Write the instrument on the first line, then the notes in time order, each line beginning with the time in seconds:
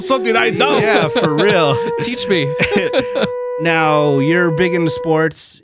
horn
0.00 F#4
0.54 G#4
1.03 A#4
2.11 B4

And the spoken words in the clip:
something I don't. Yeah, for real. Teach me. Now you're big into sports.